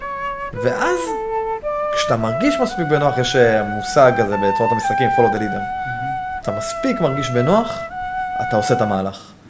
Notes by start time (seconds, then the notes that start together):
0.00 C#5
0.54 B4
1.06 A4
1.62 D5
2.17 E5
2.68 F#5
4.00 G5
4.30 A5
4.83 G5
5.34 F#5
6.42 E5
7.89 F#5